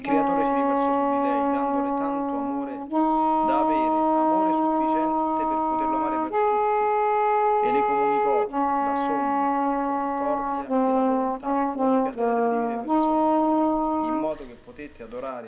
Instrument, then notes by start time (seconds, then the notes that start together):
saxophone
0.00 C#4
2.88 D#4
6.29 G#4
8.46 C#4
10.66 C4
11.39 C#4
11.74 C4
12.13 A#3
12.85 D#4